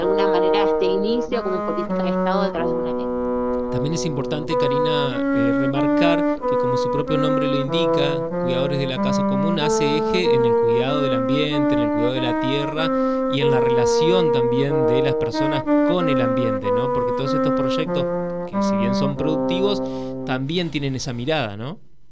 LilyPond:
\new Staff \with { instrumentName = "bassoon" } { \time 4/4 \tempo 4 = 94 dis2 gis4 fis4 | b,2. b4 | cis'4 d'4 b4 c'4 | e4 f4 g4 a4 |
ais4 c'4 d'4 dis'4 | c'4 ais2 dis4 | dis'8 d'8 c'4 b4 c'4 | f4 g4 c2 | }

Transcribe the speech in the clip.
alguna manera este inicio como política de Estado a través de una ley. También es importante, Karina, eh, remarcar que como su propio nombre lo indica, Cuidadores de la Casa Común hace eje en el cuidado del ambiente, en el cuidado de la tierra y en la relación también de las personas con el ambiente, ¿no? Porque todos estos proyectos, que si bien son productivos, también tienen esa mirada, ¿no?